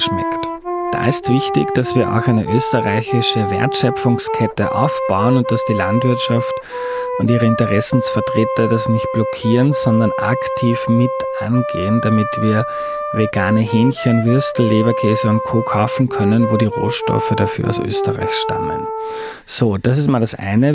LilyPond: \new Staff \with { instrumentName = "saxophone" } { \time 4/4 \tempo 4 = 99 e'4 f'4 g'4 f'4 | a'4 g'2 a'8 c''8~ | c''8 b'8 c''2 b'4 | d''4 c''2~ c''8 b'8 |
c''2. d''4~ | d''2 c''8 ais'8 e''8 d''8 | c''2~ c''8 g'8 c''8 ais'8 | a'4 f'8 g'8 a'2 | }